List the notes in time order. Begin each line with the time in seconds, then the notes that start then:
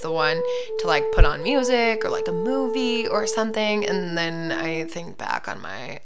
0.00 B4
0.66 A4
1.36 B4
1.80 A4
3.60 G#4
4.06 E4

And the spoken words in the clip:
the one to like put on music or like a movie or something, and then I think back on my